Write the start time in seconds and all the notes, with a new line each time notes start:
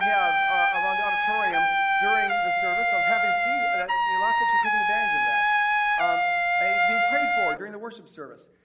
0.00 G5
0.74 G#5
1.52 G5
2.29 F5
3.87 A#5
4.64 G#5
5.99 F5